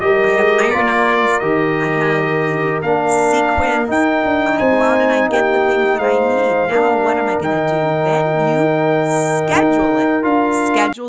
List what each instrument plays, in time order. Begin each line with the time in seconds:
0.00 tuba G3, trombone G4, horn A#4, trumpet D#5
0.35 tuba G#3
0.70 tuba A#3, trombone F4, trumpet D5
1.39 tuba D#3, trombone G4, trumpet D#5
2.82 tuba A#3, trombone D4, trumpet F5
3.86 trombone D#4, tuba D#4, trumpet G5
4.24 tuba D4
4.58 tuba C4, horn C5, trumpet G#5
5.29 tuba A#3, horn G4, trumpet G5
5.98 tuba G#3, horn C5, trumpet F5
6.68 tuba A#3, trombone D4, horn A#4
7.38 tuba D#3, trombone D#4, trumpet G5
9.52 tuba D#4
10.22 tuba D4, trombone F4, trumpet F5